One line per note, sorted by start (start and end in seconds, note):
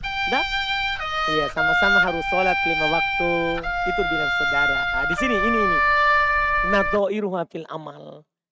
0.03 0.99 G5
0.99 1.51 D#5
1.56 2.06 F5
2.06 3.61 G5
3.63 5.17 F5
5.17 6.98 D5